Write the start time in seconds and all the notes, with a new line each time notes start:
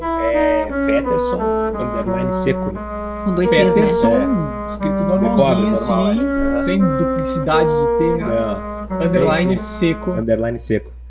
0.00 E4
0.33 D#4
0.69 C#4
1.03 B3
1.37 A3
1.72 G#3
2.04 F#3
2.73 G#3
3.42 A#3
4.10 G#3
4.79 G3
5.47 G#3
6.14 C#4
6.78 C4
7.50 A#3
8.18 G#3
8.89 F#3
9.55 G#3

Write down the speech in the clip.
É Peterson, underline seco, né? Com dois Cs, né? Peterson, escrito De pobre, normalzinho, normal, assim, é. Aham. sem duplicidade de T, né? Não, Underline seco, underline seco.